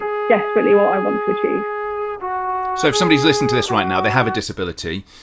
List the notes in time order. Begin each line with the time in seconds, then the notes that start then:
0.00 G#4
2.20 F#4
2.91 G#4
3.68 F#4